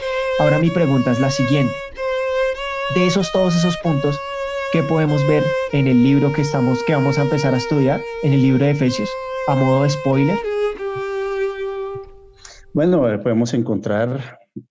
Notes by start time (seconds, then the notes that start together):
0.00 C5
0.65 C#5
1.96 C5
2.55 C#5
3.20 D#5
3.84 C#5
5.08 C5
5.69 A#4
8.86 C5
10.12 A#4
10.44 G#4
10.77 G4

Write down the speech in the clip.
Ahora mi pregunta es la siguiente de esos todos esos puntos que podemos ver en el libro que estamos que vamos a empezar a estudiar, en el libro de Efesios, a modo de spoiler? Bueno, eh, podemos encontrar